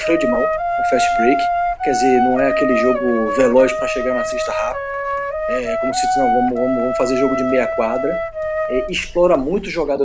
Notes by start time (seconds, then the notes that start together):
0.00 D#5
0.57 F5
1.77 F#5
2.35 D#5
2.94 C#5
3.55 D#5
4.72 C#5
5.31 D#5
5.64 E5
5.91 F#5
6.54 E5
8.32 D#5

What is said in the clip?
freio de mão no fast break. Quer dizer, não é aquele jogo veloz para chegar na cesta rápido. É como se não, vamos, vamos, vamos fazer jogo de meia quadra é, explora muito jogada